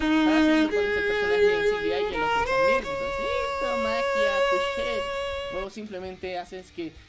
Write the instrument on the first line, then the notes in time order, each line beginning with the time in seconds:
violin
0.00 D#4
0.70 G#4
2.12 A#4
2.45 C5
2.83 C#5